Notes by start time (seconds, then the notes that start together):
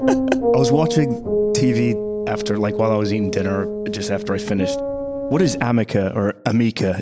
0.00 C4
0.41 A#3
1.25 G#3
4.57 C#4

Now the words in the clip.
I was watching TV after, like, while I was eating dinner, just after I finished. What is Amica or Amica?